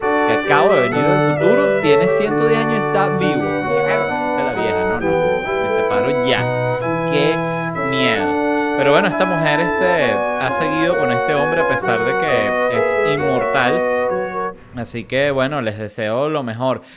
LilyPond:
<<
  \new Staff \with { instrumentName = "trumpet" } { \time 4/4 \tempo 4 = 132 d''4. e''8 fis''4 e''4~ | e''4 d''2 fis''4~ | fis''2. g''4~ | g''4 fis''2 gis''4~ |
gis''4 e''4 fis''2 | gis''8. a''4~ a''16 gis''2 | fis''4 gis''4 fis''4 dis''4 | e''4 fis''8 e''8 dis''4 cis''4 | }
  \new Staff \with { instrumentName = "horn" } { \time 4/4 a'4 b'8 cis''8 d''2 | cis''4 a'2~ a'8 b'8 | cis''4 b'4 a'4 g'8 a'8 | b'1~ |
b'4 a'2. | e''4 a'4 d''4 cis''4~ | cis''4 b'4 ais'4 b'4~ | b'4 cis''4 b'4. ais'8 | }
  \new Staff \with { instrumentName = "trombone" } { \time 4/4 fis'4 g'4 a'4 b'4 | a'8 g'8 fis'2~ fis'8 g'8 | fis'8 e'8 d'4 dis'4 b4 | e'2 dis'4 e'4~ |
e'2 d'2 | e'2 fis'4 f'4 | fis'4. f'8 fis'2 | gis'4 fis'2. | }
  \new Staff \with { instrumentName = "tuba" } { \time 4/4 d'4 g4 d4 g4 | a4 d2 d'4 | ais4 b4 fis4 e8 fis8 | g8 a8 b4 b,4 e4~ |
e4 cis'4 d'2~ | d'4. cis'8 b4 cis'16 b16 cis'8 | ais4 b8 cis'8 fis4 b4 | ais8 gis8 ais4 b4 fis4 | }
>>